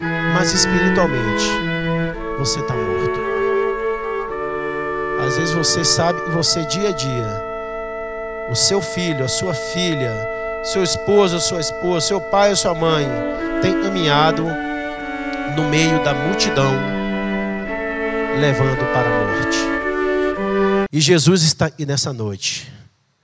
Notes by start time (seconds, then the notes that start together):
0.00 E3 E4 G#4 B4
0.53 F#3 A4
1.06 G#3 B4
1.60 E3
2.12 A3 A4 C#5
2.69 F#4
3.21 G4
3.79 A4
4.01 G4
4.28 D3 F#4 D5
6.42 A3 C#4 E5
12.81 B3 D4
13.38 C#4 E4
13.91 A3 C#4
14.46 D4 F#5
15.00 C#4
15.52 B3 B4
16.08 A3
16.57 G3 E5
17.64 A3 C#4 A4
18.75 B3 D4 D5
19.28 C#4 E4
19.80 D4 F#4
20.35 G3 G4 B4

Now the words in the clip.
mas espiritualmente, você está morto. Às vezes você sabe que você, dia a dia, o seu filho, a sua filha, seu esposo, a sua esposa, seu pai ou sua mãe, tem caminhado no meio da multidão, levando para a morte. E Jesus está aqui nessa noite.